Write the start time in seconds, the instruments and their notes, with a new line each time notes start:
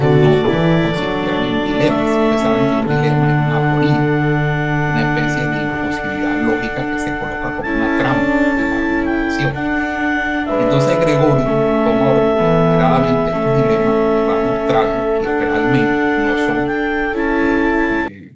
0.00 double bass D3, viola F#4, horn A4, clarinet D5
0.46 double bass E3, viola E4
0.94 double bass F#3, viola D4
1.88 double bass A3, clarinet E5
2.37 viola C#4
2.85 double bass D3, viola D4, clarinet F#5
5.74 double bass D4
7.61 double bass C#4, viola E4, clarinet A5
8.07 viola D4
8.56 viola E4
9.05 clarinet G5
9.52 double bass D4, viola D4, clarinet F#5
10.45 double bass G#3, horn B4, clarinet E5
11.45 double bass A3, viola C#4, horn A4
12.36 double bass E3, viola B3
12.87 horn G#4
13.31 double bass A3, viola C#4, horn A4
15.23 viola D4, double bass D4, clarinet F#5
16.66 clarinet G5
17.11 double bass C#4, viola E4
17.17 clarinet A5